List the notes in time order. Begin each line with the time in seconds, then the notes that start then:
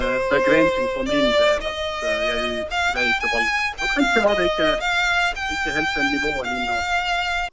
0.00 C5
1.05 D5
1.60 D#5
2.70 F5
2.95 G5
3.20 G#5
3.77 G5
3.98 F5
4.28 D#5
4.80 F5
5.35 G5
6.44 F5